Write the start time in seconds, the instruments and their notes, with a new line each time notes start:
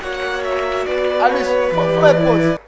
0.00 cello A#3, viola F#4, violin C#5 F#5
0.44 violin E5
0.85 cello B3, violin B4 D5
1.29 violin C#5
1.71 cello E3, viola G4, violin D5
2.17 viola E4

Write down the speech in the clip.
Il faut, faut pause.